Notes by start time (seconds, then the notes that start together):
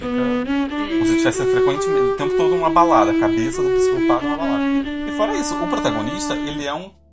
0.01 B3
0.46 C#4
0.70 D4
0.89 E4
1.34 F#4
1.74 G4
2.19 F#4
2.65 E4
3.53 F#4
3.96 E4
4.20 D4
4.39 C#4
4.84 D4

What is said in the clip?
fica. É. Como se tivesse frequentemente, o tempo todo uma balada. A cabeça do psicopata é uma balada. E fora isso, o protagonista, ele é um,